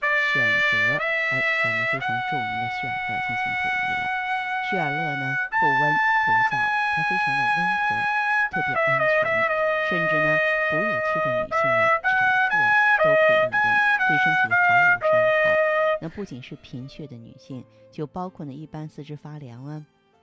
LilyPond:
\new Staff \with { instrumentName = "trumpet" } { \time 4/4 \tempo 4 = 120 d''2 e''2 | fis''1~ | fis''2. a''4~ | a''4 gis''2.~ |
gis''4 fis''8 e''8 dis''8 e''8 dis''4~ | dis''2. e''4 | fis''4 gis''4 dis''4 gis''4 | fis''4 f''4 dis''2 | }